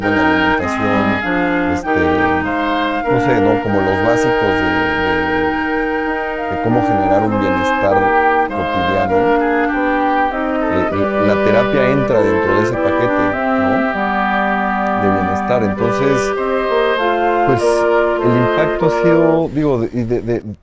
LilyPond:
<<
  \new Staff \with { instrumentName = "flute" } { \time 4/4 \tempo 4 = 99 g''4 dis''4 f''4 g''4 | f''2 g''2~ | g''2~ g''8 f''8 g''4 | gis''4 g''4 f''2 |
g''4 dis''4 d''2 | c''4 d''4 e''4 d''4~ | d''2. dis''4 | f''4 d''4 dis''4 d''4 | }
  \new Staff \with { instrumentName = "oboe" } { \time 4/4 ais'4 gis'2 g'4 | c''4 ais'2.~ | ais'1 | c''4 g'4 c''4 ais'8 gis'8 |
g'4. a'8 b'2 | a'4 g'2.~ | g'2 b'4 c''4~ | c''4 ais'4 c''4 ais'4 | }
  \new Staff \with { instrumentName = "clarinet" } { \time 4/4 dis'4 c'4 d'4 dis'4~ | dis'4 d'4 dis'2~ | dis'1~ | dis'2. d'4~ |
d'4 dis'4 g'2 | e'8 f'8 e'8 d'8 c'4 b4~ | b2 g'2 | f'1 | }
  \new Staff \with { instrumentName = "bassoon" } { \time 4/4 dis4 gis8 g8 f4 dis4 | gis4 ais4 dis2~ | dis2 dis'4 d'4 | c'4 ais4 gis4 ais4 |
b4 c'4 g2 | a4 b4 c'4 g4~ | g2. c'8 ais8 | a4 ais4 a4 ais4 | }
>>